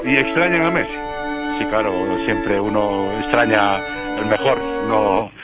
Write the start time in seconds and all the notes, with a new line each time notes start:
0.00 C#4 E4 A4 E5
0.87 D4 F#5
1.75 C#4 E4 A5
2.63 D4 F#5
3.93 B4
4.35 A#3 C#4 C#5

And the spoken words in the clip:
¿Y extrañan a Messi? Sí, claro, siempre uno extraña el mejor, no.